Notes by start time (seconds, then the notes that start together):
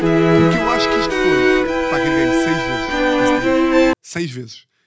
0.00 E3 E4 G#4 E5
0.56 E4 G#4 B4
1.09 D#4 F#4 F#5
1.64 E4 G5
2.90 B3 D4
3.41 C4 E4 C5
3.71 A5